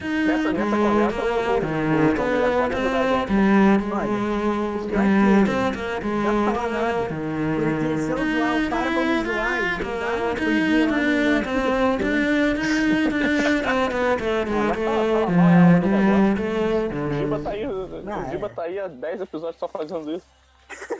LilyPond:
\new Staff \with { instrumentName = "cello" } { \time 4/4 \tempo 4 = 110 dis'4 gis4 ais4 dis4 | b4 c'4 g4 gis4~ | gis4 g4 c'8 ais8 gis4 | ais4 dis2 dis'4 |
e'4 f'4 ais4 dis'4 | d'4 c'4 d'4 dis'4 | d'4 c'8 b8 a8 gis8 a4 | f4 g4 a4 d4 | }